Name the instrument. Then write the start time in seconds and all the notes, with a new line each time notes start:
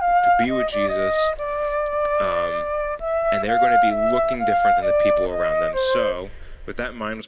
flute
0.00 F5
0.47 D#5
0.71 D5
0.89 D#5
1.37 D5
2.99 E5
3.46 F5
3.90 E5
4.38 F5
4.81 D5
5.29 D#5
5.73 C5